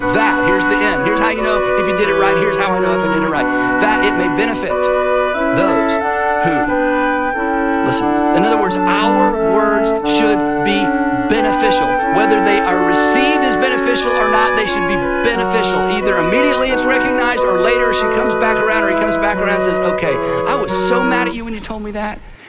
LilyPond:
<<
  \new Staff \with { instrumentName = "flute" } { \time 4/4 \tempo 4 = 90 b'4. cis''8 d''4 cis''4~ | cis''4 b'2 d''4 | e''4 fis''4 g''2 | fis''4 a''4 e''4 fis''4~ |
fis''4 g''2 fis''4~ | fis''8 gis''2~ gis''8 fis''4 | dis''4 b'4 dis''2 | e''4 dis''4 cis''2 | }
  \new Staff \with { instrumentName = "oboe" } { \time 4/4 fis'2 b'2 | ais'4 fis'2 b'4~ | b'8 a'4. b'4 a'4~ | a'1~ |
a'4 b'4 a'2~ | a'4 d''4 cis''8 b'8 ais'4 | b'4 fis'4 b'2~ | b'2. ais'4 | }
  \new Staff \with { instrumentName = "clarinet" } { \time 4/4 d'4. e'8 fis'4 g'4 | fis'8 e'8 d'2 fis'4 | e'4 d'2 e'4~ | e'4 d'4 cis'4 d'4~ |
d'2 e'4 fis'4~ | fis'2 f'4 fis'4~ | fis'4 dis'4 fis'2 | e'4 fis'4 gis'4 fis'8 e'8 | }
  \new Staff \with { instrumentName = "bassoon" } { \time 4/4 b2. e4 | fis4 b,2 b4 | cis'4 d'4 b4 cis'4 | d'4 fis8 g8 a4 d4 |
cis'4 b4 cis'4 d'4~ | d'8 cis'8 b4 cis'4 fis4 | b4 b,4 b4 a4 | gis4 fis4 e4 fis4 | }
>>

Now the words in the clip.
That. Here's the end. Here's how you know if you did it right. Here's how I know if I did it right. That it may benefit those who listen. In other words, our words should be beneficial. Whether they are received as beneficial or not, they should be beneficial. Either immediately it's recognized or later she comes back around or he comes back around and says, Okay, I was so mad at you when you told me that,